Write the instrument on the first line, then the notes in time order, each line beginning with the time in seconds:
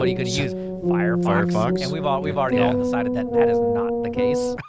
tuba
0.00 F#3
0.82 F3
1.66 F#3
2.50 B3
3.31 A#3
4.15 B3